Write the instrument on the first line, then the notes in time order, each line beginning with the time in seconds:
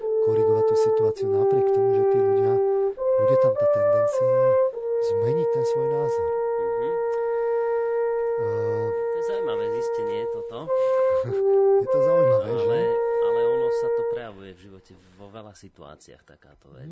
horn
0.00 A4
1.16 G4
2.97 C5
3.55 D5
4.13 C5
4.73 A#4
10.66 C5
11.27 G4
11.85 C5
12.46 A#4